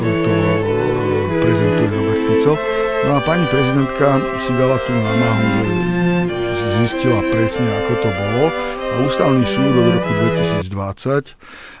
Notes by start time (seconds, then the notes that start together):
0.00 E3 E4 A4 C#5
0.61 D3 B4
0.67 F#4
1.26 E3 E4 G#4
1.60 D4
1.89 A3 C4 E4 A4
2.52 A4 C5 E5
3.12 B3 G4 D5 G5
3.75 C4 C5 E5
4.70 A#3
5.02 A3 C4 F5
5.32 G3
5.63 F3 F4 A5
6.27 A#3 D5 G5
6.90 C4 E4 C5
7.50 A4 D5 F5
8.15 B3 G4
8.75 C4 C5 D#5
9.39 G3 B4 D5
9.71 F3
10.01 E3 G#4 E5
10.34 D5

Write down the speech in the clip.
to e, prezentuje Robert Fico. No a pani prezidentka si dala tú námahu, že si zistila presne, ako to bolo a ústavný súd od roku 2020 e,